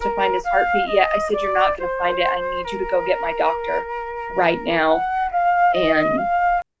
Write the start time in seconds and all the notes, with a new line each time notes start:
0.00 A#4
0.44 F5
0.86 D#5
1.32 D5
1.79 C5
2.64 A#4
4.86 F#5
5.31 F5
5.73 D#5
6.17 F5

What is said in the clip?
to find his heartbeat yet. I said you're not going to find it. I need you to go get my doctor right now. And